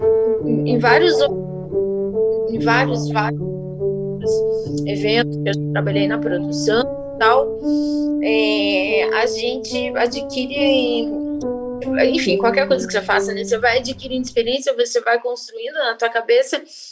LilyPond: \new Staff \with { instrumentName = "tuba" } { \time 4/4 \tempo 4 = 142 a4 d4 a4 fis4 | g4 a4 d2 | fis4 g4 a4 d4~ | d2 d'2 |
cis'4 a4 d'2~ | d'4 a2 b4 | cis'4 d'2 b4 | c'4 g4 fis4 g4 | }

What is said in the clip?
em vários em vários vários eventos que eu trabalhei na produção tal, é, a gente adquire, enfim, qualquer coisa que você faça, né? Você vai adquirindo experiência, você vai construindo na tua cabeça